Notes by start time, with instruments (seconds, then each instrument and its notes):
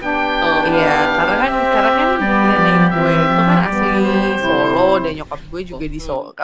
0.00 cello B3, saxophone D4, oboe G4 G5
0.72 oboe F5
1.45 saxophone C4, cello C4, oboe E5
2.19 cello G3, saxophone B3, oboe D5
2.58 cello F3
2.90 cello E3, saxophone C4, oboe E5
3.28 cello F3
3.64 cello G3, saxophone B3, oboe D5
4.03 oboe C5
4.38 cello C3, saxophone E4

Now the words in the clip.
Oh Iya, karena kan ya. karena kan nenek gue itu kan asli Solo dan nyokap gue juga di Solo, Hmm.